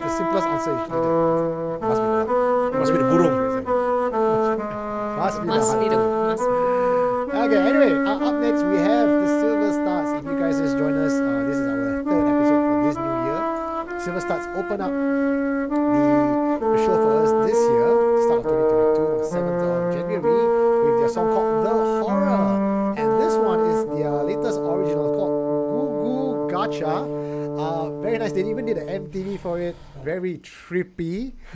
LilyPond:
\new Staff \with { instrumentName = "bassoon" } { \time 4/4 \tempo 4 = 66 e'4 e4 a8 b8 c'4 | b8 a8 gis4 a4 b4 | cis'4 d'2~ d'16 cis'8.~ | cis'4~ cis'16 d'4 e'4 f'8.~ |
f'16 cis'4 d'4 a4 ais8.~ | ais16 dis4 f4 ais4 a8.~ | a16 g4 a4 d4.~ d16~ | d1 | }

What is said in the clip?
the simplest answer is usually the must be the one. It must be the Occam's burung. razor here. Must be, must be Must the be Hantu. the must be the. Okay, anyway, uh, up next we have the Silver Stars. If you guys just join us, uh, this is our third episode for this new year. Silver Stars open up the the show for us this year, start of 2022 on the 7th of January, with their song called The Horror. And this one is their latest original called Goo Goo Gacha. Uh, very nice. They even did an MTV for it. Very trippy.